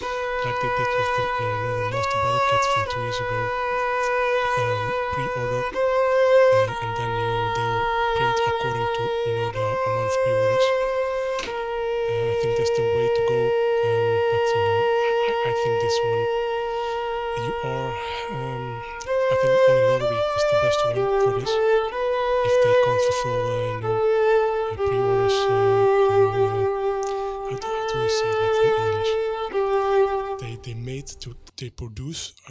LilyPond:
\new Staff \with { instrumentName = "violin" } { \time 4/4 \tempo 4 = 63 b'2 cis''4 b'4~ | b'2 c''4 ais'4~ | ais'2 c''2 | ais'1~ |
ais'1 | c''4 d''4 g'8 a'8 b'4~ | b'4 a'4 g'2~ | g'4 a'2 g'4 | }